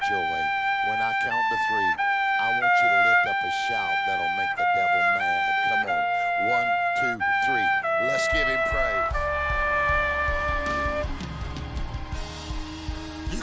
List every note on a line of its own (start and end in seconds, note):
0.00 1.30 G5
1.30 1.96 A5
1.97 2.61 G5
2.61 3.25 F5
3.25 4.56 G5
4.57 5.19 F5
5.19 5.85 G5
5.87 7.17 F5
7.19 7.83 G5
7.83 9.13 E5
9.13 11.08 D5